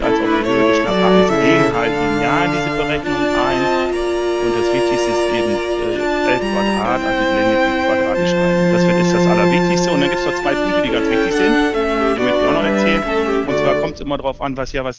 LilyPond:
<<
  \new Staff \with { instrumentName = "violin" } { \time 4/4 \tempo 4 = 138 a'8 b'8 cis''4 d''4 e''4 | f''2. a''4~ | a''4 ais''2.~ | ais''4.~ ais''16 a''4 ais''4 g''16~ |
g''2~ g''8. a''4~ a''16~ | a''1~ | a''4. g''8 fis''4 e''4 | d''4 e''2 d''4 | }
  \new Staff \with { instrumentName = "violin" } { \time 4/4 e'4 a'2.~ | a'2. d''4 | dis''4 d''2.~ | d''2.~ d''8. c''16~ |
c''1~ | c''1 | d''4 a'2~ a'8 g'8 | fis'4 b'4 a'8 g'8 fis'4 | }
  \new Staff \with { instrumentName = "viola" } { \time 4/4 cis'8 d'8 e'4 fis'4 e'4 | d'2. f'4~ | f'1~ | f'2.~ f'8. e'16~ |
e'2~ e'8. f'4~ f'16~ | f'1~ | f'4 e'4 d'4 cis'4 | d'2 cis'4 a4 | }
  \new Staff \with { instrumentName = "cello" } { \time 4/4 a2 fis4 cis4 | d2. d'4 | c'4 ais2.~ | ais4.~ ais16 d'4 g4 c'16~ |
c'2~ c'8. f4~ f16~ | f2. f'4 | d'4 cis'4 d'4 a4 | b8 a8 g4 a4 d4 | }
>>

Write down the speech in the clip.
als auch die Höhe des Schnapphakens gehen halt linear in diese Berechnung ein. Und das Wichtigste ist eben äh, L Quadrat, also die Länge geht quadratisch ein. Und das wird, ist das Allerwichtigste. Und dann gibt es noch zwei Punkte, die ganz wichtig sind. Die möchte ich auch noch erzählen. Und zwar kommt es immer darauf an, was ja, was